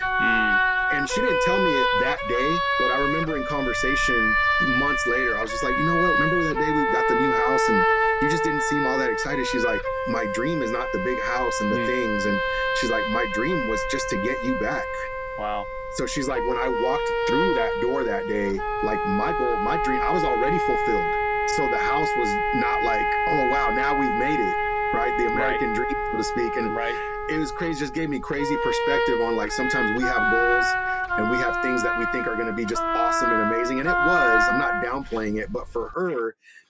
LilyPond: \new Staff \with { instrumentName = "oboe" } { \time 4/4 \tempo 4 = 55 fis'4 b'4 cis''4 d''4~ | d''4 cis''4 a'2~ | a'8 b'8 c''2.~ | c''2. ais'4~ |
ais'4 gis'2.~ | gis'1~ | gis'2 ais'4 gis'8 fis'8~ | fis'8 f'4. e'4 f'4 | }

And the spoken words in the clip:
Hmm. And she didn't tell me it that day, but I remember in conversation months later, I was just like, you know what? Remember that day we got the new house and you just didn't seem all that excited? She's like, my dream is not the big house and the mm. things. And she's like, my dream was just to get you back. Wow. So she's like, when I walked through that door that day, like my goal, my dream, I was already fulfilled. So the house was not like, oh, wow, now we've made it right? The American right. dream, so to speak. And right. it was crazy, just gave me crazy perspective on like sometimes we have goals and we have things that we think are going to be just awesome and amazing. And it was, I'm not downplaying it, but for her,